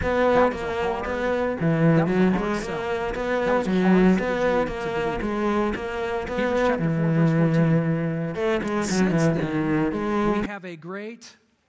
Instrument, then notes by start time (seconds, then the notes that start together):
cello
0.02 B3
0.51 A#3
1.05 B3
1.60 E3
2.06 F#3
2.36 G#3
2.62 A#3
3.14 B3
3.65 F#3
4.19 B3
4.67 A#3
5.21 G#3
5.75 A#3
6.28 B3
6.78 E3
8.34 A3
8.62 G#3
8.89 F#3
9.10 E3
9.41 D#3
9.92 G#3